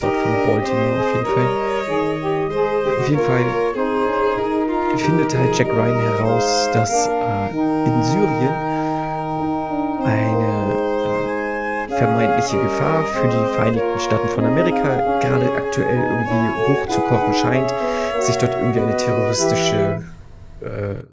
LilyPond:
<<
  \new Staff \with { instrumentName = "flute" } { \time 4/4 \tempo 4 = 96 dis''1~ | dis''4 cis''4 c''4 ais'4~ | ais'4 dis''4 f''2 | g''1~ |
g''2 gis''4 f''4 | dis''2 cis''4 dis''8 f''16 fis''16 | f''8 cis''8 gis''2 fis''4 | e''2 dis''4 e''4 | }
  \new Staff \with { instrumentName = "violin" } { \time 4/4 ais'4 c''4 cis''2 | c''4 ais'4 gis'4. f'8 | g'8 gis'8 ais'4 c''4 ais'4~ | ais'1 |
c''2. gis'4 | ais'4 c''4 ais'4 gis'4~ | gis'2 cis''4 b'4 | cis''2 b'2 | }
  \new Staff \with { instrumentName = "saxophone" } { \time 4/4 g'4. gis'8 ais'4 gis'8 g'8 | gis'8 g'16 fis'16 f'4 dis'2~ | dis'2. d'4 | dis'1~ |
dis'2. cis'4~ | cis'4 c'4 f'4 dis'4 | cis'4. dis'8 e'8 fis'8 gis'4~ | gis'4 fis'2 g'4 | }
  \new Staff \with { instrumentName = "tuba" } { \time 4/4 dis'8 d'8 c'4 g4 dis4 | gis4 ais4 c'8 cis'8 dis'4 | dis8 f8 g4 gis4 ais4 | dis2. dis'8 d'8 |
c'8 ais8 gis2 cis'4 | g4 gis4 ais4 c'4 | cis'4. b8 cis'8 a8 e'8 dis'8 | cis'8 b8 ais4 b4 e4 | }
>>